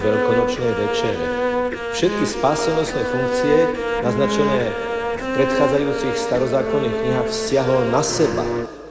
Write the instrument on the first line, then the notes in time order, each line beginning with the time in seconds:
cello
0.00 B3
0.58 A#3
1.14 B3
1.74 A#3
2.03 G#3
2.31 A#3
2.90 B3
3.75 A#3
4.03 G#3
4.61 A#3
5.19 C4
5.77 A#3
6.37 A3
7.51 A#3
8.08 A#2